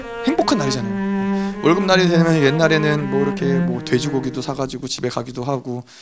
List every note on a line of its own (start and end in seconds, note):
0.00 0.37 A#3
0.41 0.78 G#3
0.79 1.53 G3
1.53 1.90 G#3
1.92 2.29 F3
2.29 2.61 A#3
2.61 2.98 G#3
3.01 3.38 G3
3.39 3.73 F3
3.73 4.47 D#3